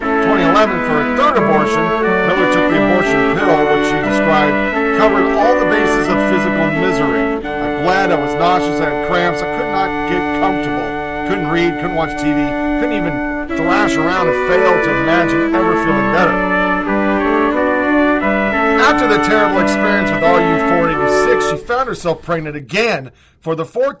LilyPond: <<
  \new Staff \with { instrumentName = "trumpet" } { \time 4/4 \tempo 4 = 89 a'4 b'4 cis''4 d''4 | e''4 fis''4 e''2 | d''4 e''2 fis''4~ | fis''1~ |
fis''1 | e''4 d''2 cis''4 | d''4 b'8 cis''8 d''4 e''4 | fis''4 e''2 d''4 | }
  \new Staff \with { instrumentName = "trumpet" } { \time 4/4 e'2. fis'4 | g'4 fis'4 b'4 a'8 g'8 | fis'4 b'4 a'2~ | a'1~ |
a'1~ | a'4 b'2 a'4~ | a'4 g'4 fis'4 b'8 a'8~ | a'4 b'4 a'2 | }
  \new Staff \with { instrumentName = "viola" } { \time 4/4 cis'4 b4 a4. d'8~ | d'8 cis'8 d'2 cis'4 | d'2 cis'4 d'4~ | d'1~ |
d'1 | e'4 fis'4 e'2 | d'2.~ d'8 cis'8 | d'2 cis'4 fis'4 | }
  \new Staff \with { instrumentName = "bassoon" } { \time 4/4 a4 gis4 g8 a8 fis8 b8 | g8 a8 d4 g4 a4 | b8 a8 g4 a4 d4~ | d1~ |
d2 d'2 | cis'4 b8 a8 gis4 a8 g8 | fis4 g8 a8 b8 d'8 g8 a8 | d4 g4 a4 d4 | }
>>